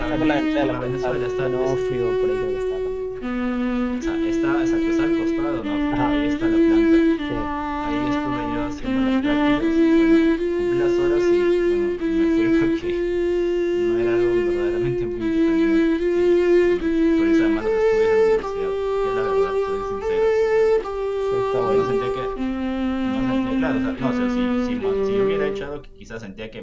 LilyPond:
\new Staff \with { instrumentName = "viola" } { \time 4/4 \tempo 4 = 75 dis'4 fis'2. | b4 e'2 d'4 | e'4 d'2 c'8 d'8 | e'4 f'2 e'4 |
f'2. e'4 | f'4 e'4 a'4 g'4~ | g'4 a'4 g'2 | c'2 b4 g4 | }